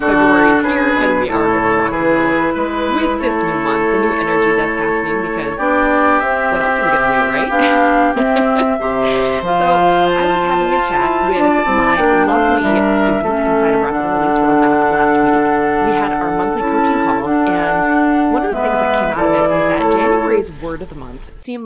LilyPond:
<<
  \new Staff \with { instrumentName = "flute" } { \time 4/4 \tempo 4 = 94 a'4 b'4 cis''4 b'4~ | b'4 cis''2.~ | cis''8. d''4 e''2 f''16~ | f''8. e''2 f''4 a''16~ |
a''2~ a''8. g''8 f''8 e''16~ | e''4.~ e''16 fis''2~ fis''16~ | fis''2 a''4 fis''4~ | fis''4 e''4 d''4 cis''4 | }
  \new Staff \with { instrumentName = "oboe" } { \time 4/4 fis'4 gis'4 a'4 gis'4 | b'4 a'2.~ | a'8. g'2.~ g'16~ | g'4.~ g'16 c''2~ c''16~ |
c''4.~ c''16 d''4. c''8 ais'16~ | ais'8. a'2.~ a'16~ | a'1~ | a'4 b'4 a'8 gis'8 a'4 | }
  \new Staff \with { instrumentName = "clarinet" } { \time 4/4 d'2 e'2~ | e'1~ | e'8. d'4 c'2 d'16~ | d'8. c'4 g'4 f'4~ f'16~ |
f'2~ f'16 e'8 d'4~ d'16~ | d'8. cis'4 d'2~ d'16~ | d'2 e'4 d'4~ | d'4 b4 e'2 | }
  \new Staff \with { instrumentName = "bassoon" } { \time 4/4 d4 cis8 b,8 a,4 e4 | gis4 a2.~ | a8. b4 c'2 b16~ | b8. c'4 c4 f4~ f16~ |
f8. f'8 e'8 d'8 c'8 ais8 a8 g16~ | g8. a4 d2~ d16~ | d2 cis'4 d'4~ | d'4 gis4 e4 a4 | }
>>